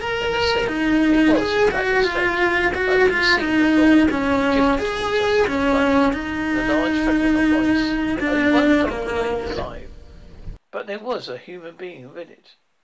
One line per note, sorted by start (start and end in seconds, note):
0.00 0.67 A#4
0.67 1.35 D#4
1.35 1.69 G#4
1.71 2.03 F#4
2.03 2.71 F4
2.74 3.08 F#4
3.09 3.39 F4
3.39 4.07 D#4
4.10 4.78 C#4
4.78 5.46 G#4
5.47 6.13 C#4
6.13 8.17 D#4
8.20 8.88 D4
8.89 9.57 A#3